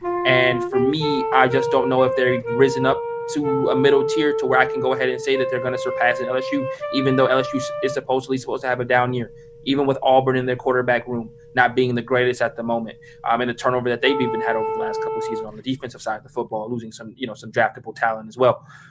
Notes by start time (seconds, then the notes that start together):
0.01 F4
0.70 G4
0.99 A4
1.46 A#4
1.94 C5
2.43 A#4
3.40 A4
5.32 C5
6.79 D5
7.99 A#4
14.00 A4